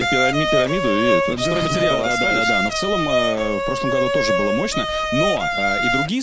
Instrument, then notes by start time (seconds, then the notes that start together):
violin
0.00 F5
0.32 D#5
0.67 C#5
1.37 D#5
2.03 F5
2.69 D#5
3.37 C#5
4.71 D#5
5.39 F5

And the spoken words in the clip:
деле- пирами- пирамиду, и это, стройматериалы да, да, остались. да, да, да. Но в целом э, в прошлом году тоже было мощно. Но э, и другие